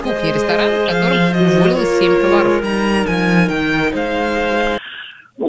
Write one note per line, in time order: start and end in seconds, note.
0.00 0.90 G#3
0.00 1.30 G#4
0.00 1.75 C5
0.00 0.90 D#5
0.90 1.77 F3
0.90 1.32 F5
1.32 1.75 F#4
1.32 1.74 D#5
1.74 2.20 A#3
1.74 2.62 F4
1.74 3.92 A#4
1.74 2.61 C#5
2.20 2.62 G#3
2.62 3.05 G3
2.62 4.78 D#4
2.62 3.06 A#5
3.06 3.49 F3
3.06 3.48 G#5
3.48 3.92 D#3
3.48 3.92 G5
3.92 4.78 G#3
3.92 4.78 C5
3.92 4.78 F5